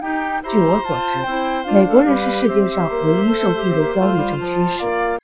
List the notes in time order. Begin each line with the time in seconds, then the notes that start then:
0.00 D#4 G4 G5
0.42 E4 G4 C5 A#5
0.82 F4 A5
1.22 C4 E4 G5
1.63 D4 F4 F5
1.87 A4
2.04 G3 G4 B4
2.45 C4 C5 E5
2.89 A#3
3.25 A3 A4
3.55 G4
3.68 C4
3.78 A#3
3.95 A3 F4 F5
4.16 G3
4.39 F3 A5
4.77 A#3 D5 F5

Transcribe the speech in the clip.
据我所知，美国人是世界上唯一受地位焦虑症驱使，